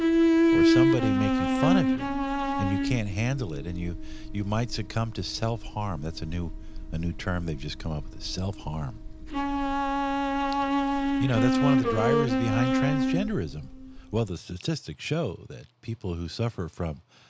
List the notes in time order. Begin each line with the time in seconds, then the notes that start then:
0.00 E4
0.98 C4
1.99 C#4
2.96 D#4
9.33 C#4
11.34 C4
11.84 A#3
12.28 C4